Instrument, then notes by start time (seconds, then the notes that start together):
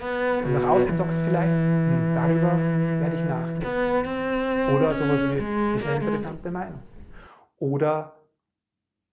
cello
0.00 B3
0.43 B2
0.87 E3
3.64 B3
4.05 C4
4.91 C#4
5.39 G#3
5.80 A#3
6.01 G#3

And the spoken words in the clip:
Und nach außen sagst du vielleicht, hm, darüber werde ich nachdenken. Oder sowas wie, ist eine interessante Meinung. Oder